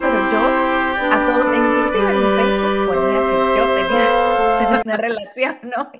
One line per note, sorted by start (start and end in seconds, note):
0.00 0.97 C4
0.00 0.96 E4
0.00 1.45 G4
0.00 0.94 C5
0.94 1.93 B3
0.94 1.96 D4
0.94 2.87 D5
1.45 1.90 A4
1.90 2.90 G3
1.90 3.88 G4
1.90 2.87 B4
2.92 3.86 C4
2.92 4.82 C5
2.92 3.89 E5
3.86 4.35 B3
3.86 4.82 A4
3.86 4.82 F5
4.37 4.82 A3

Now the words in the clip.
Pero yo a todo, inclusive en mi Facebook ponía que yo tenía una relación, ¿no?